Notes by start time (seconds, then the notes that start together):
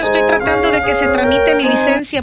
0.00 G#3 D#4 C5 G#5
0.39 C#4 G#4 F5
0.82 G#4 C#5
1.02 C4
1.21 A#3 A#4 G5
1.60 C4 D#4 C5 G#5